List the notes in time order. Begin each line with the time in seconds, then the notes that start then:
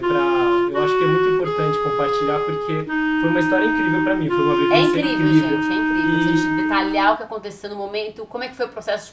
0.01 F4
0.72 F#4
1.42 G#4
2.86 D#4
4.27 F4
4.99 D#4